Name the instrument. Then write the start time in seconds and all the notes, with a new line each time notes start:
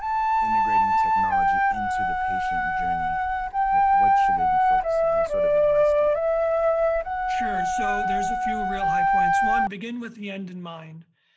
flute
0.00 A5
1.30 G5
1.72 F#5
3.52 G5
4.37 F#5
4.83 E5
5.29 D5
6.14 E5
7.03 F#5
8.79 G5